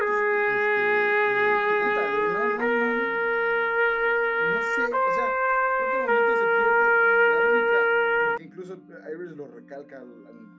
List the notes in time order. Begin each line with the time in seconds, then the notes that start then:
0.00 G#4
2.60 A#4
4.92 C5
6.07 A#4